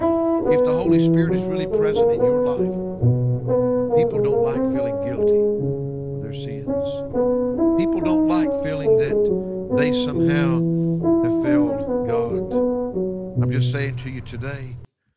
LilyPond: \new Staff \with { instrumentName = "tuba" } { \time 4/4 \tempo 4 = 139 e'4 b4 e4 fis4 | gis8 ais8 b4 fis4 b,4 | b4 ais8 gis8 ais8 c'8 cis'4 | gis4 cis2~ cis8 cis'8~ |
cis'8 b4 e'4 dis'4 cis'8~ | cis'8 a8 gis8 fis4 b4 e8~ | e4. e'4 d'8 cis'8 b8 | ais8 fis8 b4 fis4 b,4 | }